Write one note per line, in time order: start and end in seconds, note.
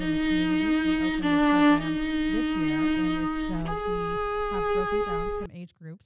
0.00 1.21 D#4
1.22 1.80 D4
1.80 3.61 D#4
3.67 5.46 G#4